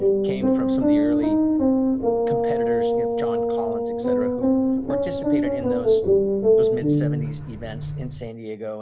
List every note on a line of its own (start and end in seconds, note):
0.00 0.40 G3
0.42 0.81 C4
0.81 1.21 D4
1.22 1.59 D#4
1.59 1.99 C4
2.02 4.04 A#3
4.04 4.41 B3
4.41 4.81 C4
4.87 5.23 C#4
5.23 5.43 D4
5.43 5.63 C#4
5.63 5.83 B3
5.83 6.03 A3
6.05 6.42 G3
6.42 6.81 A3
6.81 7.21 D3